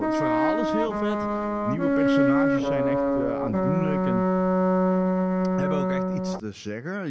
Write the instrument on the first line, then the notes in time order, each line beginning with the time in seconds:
bassoon
0.00 D#4
0.89 G#3
1.76 C#4
2.60 C#3
3.52 F#3